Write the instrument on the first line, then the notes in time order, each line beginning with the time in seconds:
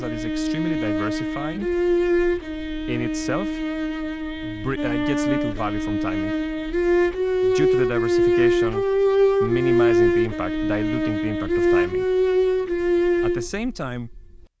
viola
0.00 D#4
1.61 F4
2.40 D#4
4.75 D4
5.57 D#4
6.72 F4
7.13 F#4
7.92 F4
8.72 G4
9.49 F4
10.30 D#4
11.48 F4
11.87 F#4
12.67 F4